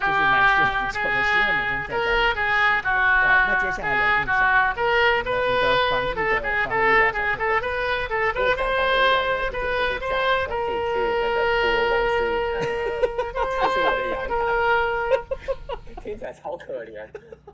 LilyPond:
\new Staff \with { instrumentName = "oboe" } { \time 4/4 \tempo 4 = 126 g'2 gis'2 | ais'4 gis'4 fis'2 | gis'4 fis'4 ais'4 b'4~ | b'4 a'8 gis'8 a'4 gis'8 a'8 |
b'4 a'8 b'8 c''2 | b'4 c''4 ais'2~ | ais'1 | c''2 ais'2 | }